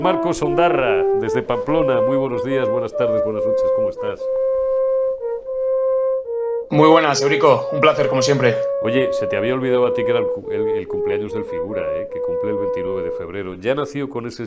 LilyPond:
\new Staff \with { instrumentName = "horn" } { \time 4/4 \tempo 4 = 144 e'4 f'4 g'4 a'8 b'8 | c''4. b'8 c''4 d''4 | c''4. b'8 c''2~ | c''8 ais'8 c''2 ais'4 |
c''4 gis'4 cis''4 c''4 | cis''2. b'4~ | b'4 a'4 gis'4 ais'8 b'8 | cis''4 b'2. | }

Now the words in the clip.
Marcos Ondarra, desde Pamplona, muy buenos días, buenas tardes, buenas noches, ¿cómo estás? Muy buenas, Eurico. Un placer, como siempre. Oye, se te había olvidado a ti que era el, cumpleaños del figura, ¿eh? que cumple el 29 de febrero. Ya nació con ese